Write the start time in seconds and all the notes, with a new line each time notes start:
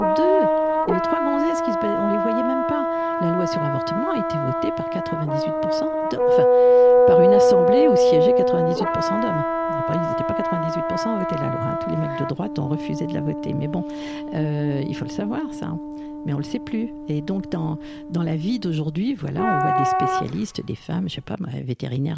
0.00 D#4
0.89 E4
5.27 D#4
6.15 B3
8.82 E4
12.34 D4
19.37 F#4